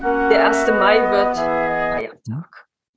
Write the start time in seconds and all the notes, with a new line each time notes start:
0.00 A#3 C#4 F#4 F#5
0.32 E5
0.66 B3 D#5
1.34 E3 G#4 E5
1.67 D#5